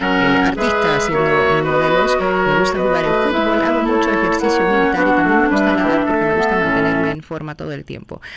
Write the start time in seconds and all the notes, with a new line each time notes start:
0.00 F#3 C#4 A#4 F#5
0.54 G#3 G#4 B4 E5
1.10 A#3 F#4 C#5
1.63 B3 B4 D#5
2.19 F#3 A#4 C#5
2.75 B3 B4 D#5
3.03 A3
3.30 G#3 E4 E5
3.85 A3 A4 C#5
4.39 A#3 C#5 F#5
4.69 C#4
4.94 B3 D4 F#4
5.23 A3
5.50 G3 B4 E5
5.77 E3 G4
6.05 A3 A4
6.36 B3
6.59 A2 C#4